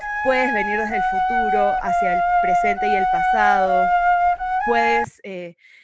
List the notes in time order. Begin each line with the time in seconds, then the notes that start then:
0.00 G#5
0.89 F#5
1.83 F5
2.75 F#5
3.66 F5
4.37 F#5
4.60 G#5